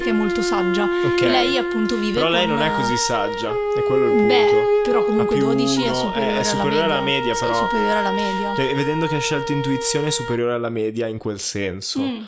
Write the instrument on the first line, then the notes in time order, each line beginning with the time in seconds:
violin
0.00 F4
2.32 A#4
3.47 G#4
5.76 A#4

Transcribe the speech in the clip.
che è molto saggia. Ok. E lei appunto vive Però lei con- non è così saggia, è quello il punto. Beh, però comunque Ha più 12 è uno, superiore, è superiore alla alla media. media, Sì, però- è superiore alla media. Cioè, vedendo che ha scelto intuizione è superiore alla media in quel senso, Mm.